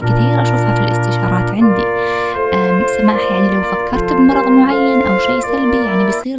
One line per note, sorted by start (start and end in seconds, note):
0.00 1.57 A#2
0.00 1.57 D4
0.00 1.57 F4
0.00 1.56 A#4
1.57 2.34 A#3
1.57 5.86 F4
1.57 2.35 A#4
1.57 2.34 D5
2.34 3.12 A3
2.34 3.12 C5
2.34 3.52 C5
3.12 3.90 A#3
3.12 3.91 D5
3.52 3.90 A#4
3.90 4.29 F3
3.90 4.27 A4
3.90 4.69 C5
4.27 4.67 G3
4.27 4.66 A#4
4.67 5.45 A3
4.67 5.46 C5
4.67 5.42 F5
5.42 6.23 A#3
5.42 6.24 A#4
5.42 6.20 D5
5.86 6.24 E4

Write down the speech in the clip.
كثير أشوفها في الاستشارات عندي. سماح يعني لو فكرت بمرض معين أو شيء سلبي يعني بيصير